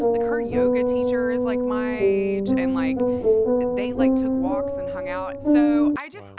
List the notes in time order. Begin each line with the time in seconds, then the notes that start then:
0.00 A#3
0.52 B3
1.99 G3
2.47 C4
2.96 B3
3.22 A3
3.45 B3
3.97 C4
4.46 C#4
5.45 D4